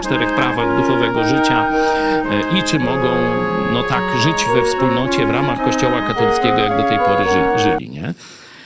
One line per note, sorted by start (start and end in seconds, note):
0.00 0.56 G#3
0.00 0.57 D#4
0.00 0.58 C5
0.00 1.11 G#5
0.56 1.12 C#4
0.56 1.14 F4
0.56 2.23 A#4
1.13 1.69 D#4
1.13 2.81 D#4
1.13 2.25 G5
1.69 2.23 D#3
2.23 2.78 G#3
2.23 2.78 C5
2.23 3.91 G#5
2.78 3.89 F3
2.78 4.47 G#4
2.78 5.56 C#5
3.91 4.18 F#3
3.91 5.02 A#5
4.18 4.45 G#3
4.45 4.73 A#3
4.45 5.01 F#4
4.76 5.02 C4
5.01 5.56 C#4
5.01 5.53 F4
5.01 6.13 G#5
5.53 5.98 C4
5.53 6.09 D#4
5.53 6.68 D#5
6.00 6.14 G#3
6.14 6.40 A#3
6.14 7.25 G#4
6.14 6.68 F#5
6.40 6.67 C4
6.67 6.95 C#4
6.67 7.78 C#5
6.67 7.23 F5
6.97 7.23 B3
7.23 7.78 A#3
7.23 7.78 F#5
7.29 7.51 C#4
7.51 7.78 D#4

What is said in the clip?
czterech prawach duchowego życia i czy mogą no tak żyć we wspólnocie w ramach Kościoła katolickiego, jak do tej pory ży, żyli, nie?